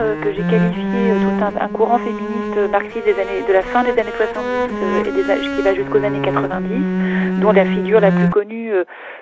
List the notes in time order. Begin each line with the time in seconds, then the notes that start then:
0.00 D#3
0.37 F3
0.72 G3
1.49 G#3
2.89 A#3
3.62 B3
3.99 A#3
4.35 B3
4.69 G#3
5.05 C#4
5.78 C#3
6.51 F#3
7.95 F3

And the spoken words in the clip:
euh, que j'ai qualifié euh, tout un, courant féministe marxiste des années, de la fin des années 70 euh, et des, qui va jusqu'aux années 90, dont la figure la plus connue